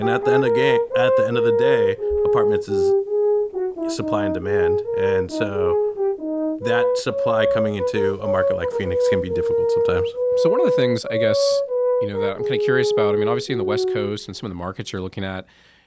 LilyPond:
\new Staff \with { instrumentName = "horn" } { \time 4/4 \tempo 4 = 136 g'8 gis'8 ais'4 c''4 ais'4~ | ais'8 gis'4. g'4 gis'4 | fis'8 e'8 dis'4 gis'4 ais'4 | dis'8 gis'4 g'8 dis'4 b'4 |
cis''4. b'8 ais'8 cis''4 b'16 ais'16 | b'4 ais'2 b'4~ | b'4 cis''4. b'4 ais'8 | gis'2~ gis'8 fis'4. | }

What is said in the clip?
And at the end of game, at the end of the day, apartments is supply and demand, and so that supply coming into a market like Phoenix can be difficult sometimes. So one of the things I guess you know that I'm kind of curious about. I mean, obviously in the West Coast and some of the markets you're looking at,